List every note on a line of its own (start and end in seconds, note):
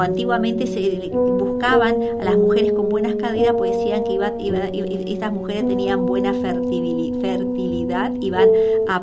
0.00 1.11 F#3
1.11 1.67 B3
1.69 2.22 A#3
2.22 3.33 G#3
3.36 4.47 A#3
4.48 5.59 F#3
5.59 8.34 B3
8.34 8.90 A3